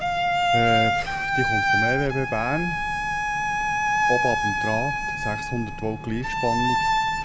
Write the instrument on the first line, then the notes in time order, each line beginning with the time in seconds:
violin
0.00 F5
1.05 G5
2.09 G#5
6.23 A5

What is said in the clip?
Äh, die kommt vom EWB Bern. Oben ab dem Draht, 600 Volt Gleichspannung.